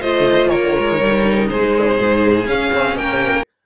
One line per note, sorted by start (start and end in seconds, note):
0.00 0.51 A3
0.00 0.98 F4
0.00 0.49 C5
0.00 0.49 D#5
0.49 0.77 A#3
0.49 1.49 A#4
0.49 1.47 C#5
0.78 1.00 G#3
0.98 1.49 G3
0.98 2.45 D#4
1.49 1.98 G#3
1.49 2.97 G#4
1.49 2.47 C5
1.98 2.46 G#2
2.45 3.43 C#4
2.45 2.71 C#4
2.45 2.97 F5
2.72 2.96 C4
2.96 3.43 A#3
2.96 3.43 A#4
2.96 3.43 G5